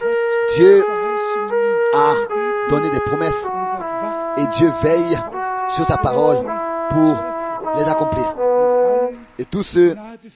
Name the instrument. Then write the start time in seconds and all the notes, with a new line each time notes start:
trombone
0.00 A#4
0.78 G#4
1.50 A#4
2.29 G#4
3.43 F#4
3.79 E4
5.32 F#4
6.06 B3
6.46 E4
7.63 D#4
8.35 B3